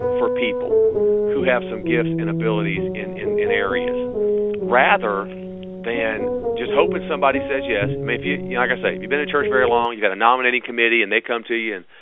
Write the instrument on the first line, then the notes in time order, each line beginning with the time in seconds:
tuba
0.00 B3
0.68 A3
0.93 G#3
1.37 F#3
1.83 E3
2.75 F#3
3.24 G#3
3.45 A#3
3.68 B3
4.13 G#3
4.58 F#3
5.93 C#4
6.19 B3
6.42 A#3
6.66 G#3
6.85 F#3
7.32 C#4
7.81 C#3
8.23 F#3
9.39 G#3
9.62 A#3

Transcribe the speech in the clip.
for people who have some gifts and abilities in, in, in areas rather than just hoping somebody says yes. I mean, if you, you know, like I say, if you've been in church very long, you've got a nominating committee, and they come to you and,